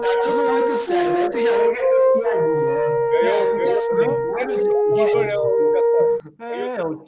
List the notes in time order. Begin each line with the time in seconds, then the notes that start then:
0.01 A#4
0.87 F4
1.33 A#4
1.79 C5
2.22 A#4
4.45 G#4
5.34 A#4